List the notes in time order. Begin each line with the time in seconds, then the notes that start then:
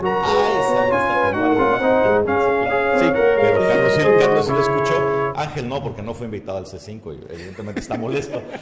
0.00 F#3 F#4 A#4 A#5
0.24 G#3 B4
0.45 A#3 C#5
0.67 B3
0.89 C#4 F4 G#5
1.13 B4
1.32 D#4 F#4 A#4 F#5
1.58 C#4 F4
1.78 C4 D#4 C5
2.04 G#3
2.24 C#4 G#4 F5
2.67 G#4 C#5
2.92 C4
3.14 A#3 A#4 F#5
3.35 G#3 F5
3.55 F#3 D#5
4.01 G#3 G#4 C5
4.23 F#4
4.46 C#3 E4 G#4 C#5